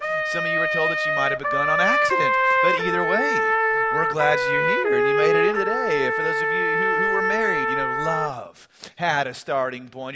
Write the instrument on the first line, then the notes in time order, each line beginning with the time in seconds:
trumpet
0.00 D#5
1.43 D5
2.09 C5
2.79 A4
4.18 B4
4.84 G#4
5.55 A4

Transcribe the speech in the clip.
Some of you were told that you might have begun on accident. But either way, we're glad you're here and you made it in today. For those of you who, who were married, you know, love had a starting point.